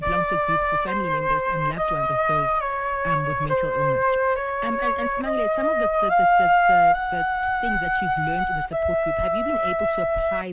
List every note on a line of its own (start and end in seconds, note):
0.01 0.87 D5
0.87 1.74 C5
1.76 2.60 D#5
2.60 3.47 C#5
3.48 4.35 C5
4.35 5.22 C#5
5.23 6.09 D#5
6.09 6.93 F5
6.93 8.67 F#5
8.70 10.42 E5